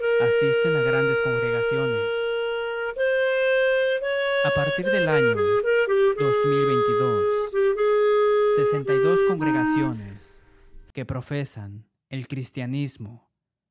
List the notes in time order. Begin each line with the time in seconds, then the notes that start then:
0.00 A#4
2.95 C5
4.01 C#5
4.83 C5
5.09 A#4
5.35 G#4
5.63 A#4
5.87 G4
6.15 G#4
7.52 G4
7.75 G#4
8.85 G4
9.37 D#4